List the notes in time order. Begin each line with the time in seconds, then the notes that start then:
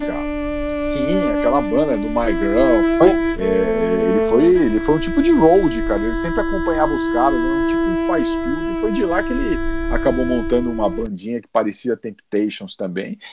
0.00 D4
2.24 E4
3.39 A3
4.54 E4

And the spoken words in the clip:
cara. Sim, aquela banda do My Girl. É, ele, foi, ele foi um tipo de road, cara. Ele sempre acompanhava os caras, um tipo um faz tudo. E foi de lá que ele acabou montando uma bandinha que parecia Temptations também.